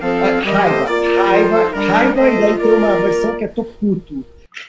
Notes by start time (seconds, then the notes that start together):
0.00 F3 C4 A4 F5
0.43 G3 G4 A#4 D#5
0.65 A3 C5
0.86 A#3 F4 D5
1.09 A#4
1.29 F3 C5
1.52 A4
1.63 D#4
1.71 G3 D4 A#4
2.15 A3 C4 C5 D#5
2.35 F4
2.58 A#3 A#4 D5